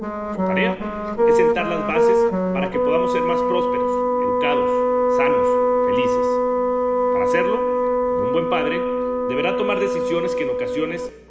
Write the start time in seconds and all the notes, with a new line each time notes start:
0.00 G#3
0.36 F#3
0.79 G#3
1.16 A#3
1.56 G#3
1.93 A#3
2.30 F#3
2.70 B3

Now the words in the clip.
Su tarea es sentar las bases para que podamos ser más prósperos, educados, sanos, felices. Para hacerlo, como un buen padre, deberá tomar decisiones que en ocasiones